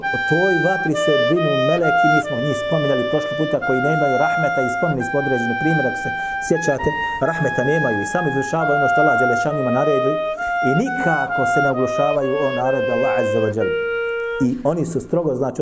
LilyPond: \new Staff \with { instrumentName = "clarinet" } { \time 4/4 \tempo 4 = 133 g''2 d''4 dis''4 | f''4 d''2. | f''2. g''4~ | g''2~ g''8 gis''8 ais''4 |
gis''2. f''4~ | f''4 dis''2 f''4 | fis''4 f''4 dis''4 cis''4 | c''2 ais'2 | }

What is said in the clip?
o toj vatri se brinu meleki, mi smo njih spominjali prošli puta, koji ne imaju rahmeta i spominjali smo određene primjere, ako se sjećate, rahmeta nemaju i sami izvršavaju ono što Allah Đelešanjima naredi i nikako se ne oglušavaju o naredbe Allah Azza wa Jal. I oni su strogo, znači,